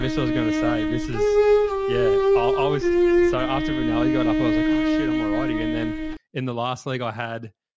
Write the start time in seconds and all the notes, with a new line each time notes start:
0.00 D#4
1.13 G#4
1.68 G4
2.80 F4
3.36 D#4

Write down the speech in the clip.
This is what I was going to say. This is, yeah. I, I was so after Vinelli got up, I was like, oh shit, I'm alrighty. And then in the last leg, I had